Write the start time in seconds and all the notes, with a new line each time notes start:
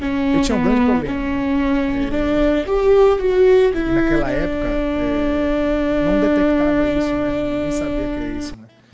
0.00 C#4
0.49 B3
1.07 C#4
2.11 D4
2.65 G4
3.19 F#4
3.74 E4
4.25 D4